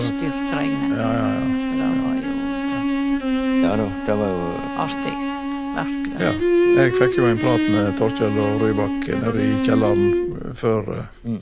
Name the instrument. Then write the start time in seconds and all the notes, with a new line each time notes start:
viola
0.00 C#4
1.00 C4
2.22 C#4
3.20 C4
3.72 C#4
6.19 D#4
6.40 F4
6.88 F#4
7.12 F4
7.36 D#4
7.85 C#4
9.10 C4
9.24 A#3
9.35 C4
9.84 F4